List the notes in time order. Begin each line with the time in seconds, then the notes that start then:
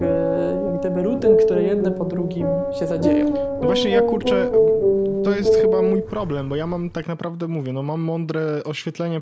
0.00 C#4
1.22 A3
1.51 G#3
1.79 F#3
2.40 C#4
3.01 D4
3.30 C#4
3.61 B3
3.90 A#3
4.24 B3
4.51 A3
4.80 G3
5.43 A3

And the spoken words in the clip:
e, jak gdyby rutyn, które jedne po drugim się zadzieją. No właśnie ja kurczę, to jest chyba mój problem, bo ja mam tak naprawdę, mówię, no mam mądre oświetlenie